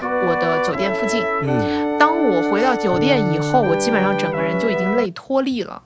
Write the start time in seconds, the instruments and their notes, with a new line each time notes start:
0.00 tuba B3, trombone F#4, horn B4, trumpet D5
0.72 tuba C#4, trombone E4, horn A4, trumpet E5
1.44 trombone D4, tuba D4, trumpet F#5
2.92 tuba D3
3.62 tuba G3, horn B4, trumpet G5
4.33 trombone C#4, trumpet E5
4.71 trombone B3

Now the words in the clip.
我的酒店附近。嗯当我回到酒店以后，我基本上整个人就已经累脱力了。